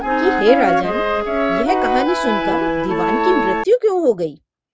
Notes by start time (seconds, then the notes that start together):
0.00 C4 D#4 G#4 G#5
0.23 F#5
0.42 C#4 E4 F5
0.62 F#4 C#5
0.82 G#3 G#4 C5 D#5
1.25 C#4 C#5 E5
1.64 D#4 F#4 B4 F#5
2.05 E4 G#5
2.44 E3
2.86 A3 C#5 A5